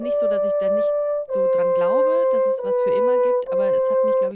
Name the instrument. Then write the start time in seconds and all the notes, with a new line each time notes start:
horn
0.00 D5
1.28 C5
2.58 B4
3.46 C5